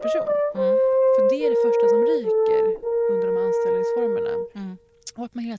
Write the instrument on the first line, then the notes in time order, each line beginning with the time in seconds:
horn
0.00 D#5
0.26 D5
0.55 C5
1.39 A#4
2.23 A4
2.82 A#4